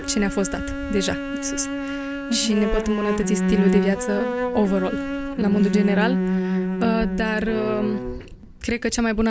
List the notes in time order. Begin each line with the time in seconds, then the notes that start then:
0.00 C#4
2.49 A3
2.84 G#3
3.21 F#3
3.93 B3
4.65 C#4
5.37 F#3
7.46 B2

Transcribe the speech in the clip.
ce ne-a fost dat deja de sus. Mhm. Și ne pot îmbunătăți stilul de viață overall, la modul Mhm. general. Uh, dar um, cred că cea mai bună